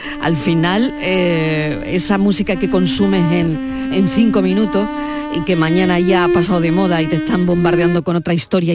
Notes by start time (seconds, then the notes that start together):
0.04 D4
2.52 C4
2.99 D4
3.52 C4
4.49 D4
5.50 D#4
5.97 F4
6.48 D#4
7.51 F4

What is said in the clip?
al final eh, esa música que consumes en, en cinco minutos y que mañana ya ha pasado de moda y te están bombardeando con otra historia